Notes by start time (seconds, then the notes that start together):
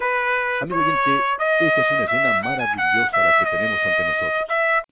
0.00 B4
0.71 C#5
1.38 D#5
2.07 E5
2.42 F#5
2.59 G#5
2.77 F#5
3.12 E5
3.44 D#5
4.48 E5